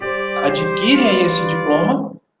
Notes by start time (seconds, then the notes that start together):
0.00 G3 G4 C5 D5
0.48 C5
0.93 F4 B4 D5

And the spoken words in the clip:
adquirem aí esse diploma,